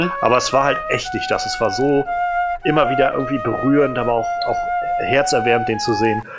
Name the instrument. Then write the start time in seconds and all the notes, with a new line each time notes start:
flute
0.00 C#5
0.49 D#5
1.02 F#5
2.05 F5
2.62 F#5
2.84 F5
3.09 D#5
4.15 F5
5.17 F#5
5.69 G#5